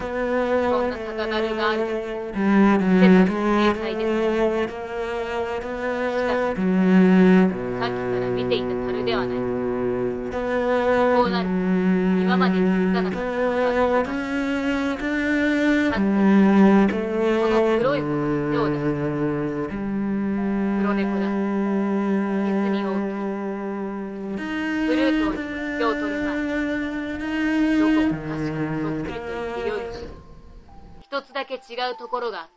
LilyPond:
\new Staff \with { instrumentName = "cello" } { \time 4/4 \tempo 4 = 64 b4 a4. g8 fis8 gis8 | a4 ais4 b4 fis4 | b,2. b4 | fis2 b4 cis'4 |
d'4 g4 a4 d4~ | d4 g2.~ | g2 dis'4 d'4~ | d'4 dis'4 dis4 ais4 | }